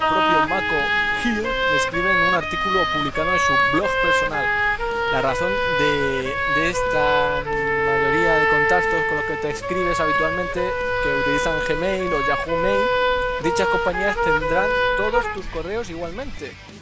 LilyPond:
\new Staff \with { instrumentName = "oboe" } { \time 4/4 \tempo 4 = 125 dis'4 gis'2 c''4 | cis''4 dis''4. cis''4. | c''4 gis'4 ais'4 b'4~ | b'4 cis''4 b'4. a'8~ |
a'1 | cis''2 b'2~ | b'4 cis''4 b'2 | ais'4 gis'8 ais'8 b'4. ais'16 gis'16 | }